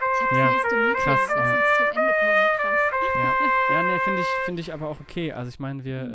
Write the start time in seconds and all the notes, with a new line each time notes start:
0.00 C5
0.63 A#4
0.94 C5
1.28 D5
1.95 D#5
2.58 D5
2.91 C5